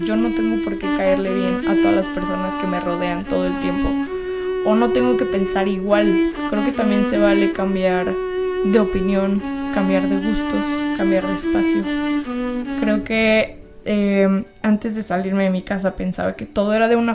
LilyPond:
\new Staff \with { instrumentName = "viola" } { \time 4/4 \tempo 4 = 147 e'2 d'8 cis'8 b4 | e'4 d'2. | cis'2 fis'2~ | fis'2~ fis'8 e'4 d'8 |
cis'8 b4 e'4 fis'4.~ | fis'2. cis'4~ | cis'4 d'2 e'8 d'8 | e'4 d'4 b4 cis'4 | }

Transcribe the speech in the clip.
Yo no tengo por qué caerle bien a todas las personas que me rodean todo el tiempo. O no tengo que pensar igual. Creo que también se vale cambiar de opinión, cambiar de gustos, cambiar de espacio. Creo que em, antes de salirme de mi casa pensaba que todo era de una